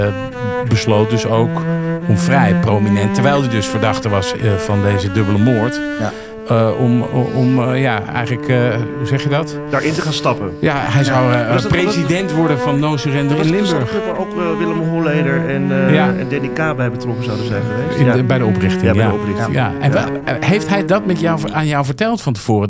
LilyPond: \new Staff \with { instrumentName = "cello" } { \time 4/4 \tempo 4 = 89 c'8 b8 a4 e4 f4 | g4 c'4 b8 a8 b8 cis'8 | d'4 a2. | d1 |
d'4 cis'4 b4 ais4 | b8 a8 gis4 e4 fis4 | b,2 b4 fis4 | gis4 cis4 dis4 gis,4 | }